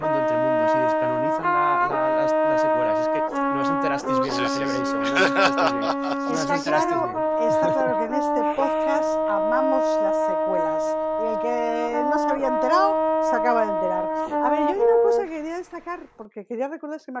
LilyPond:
\new Staff \with { instrumentName = "trombone" } { \time 4/4 \tempo 4 = 126 dis'2. f'4 | dis'2. cis'4~ | cis'8 c'8 cis'2.~ | cis'2 f'4 dis'4~ |
dis'4 d'4 dis'2~ | dis'1~ | dis'4 d'4 dis'2~ | dis'2 d'4 ais4 | }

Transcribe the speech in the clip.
mundo entre mundos y descanonizan la- la- las, las secuelas. Es que no os enterasteis bien en la Sí. Celebration. No os enterasteis bien. No os está, enterasteis claro, bien. está claro que en este podcast amamos las secuelas. Y el que no se había enterado, se acaba de enterar. Sí. A ver, yo hay una cosa que quería destacar, porque quería recordar es que me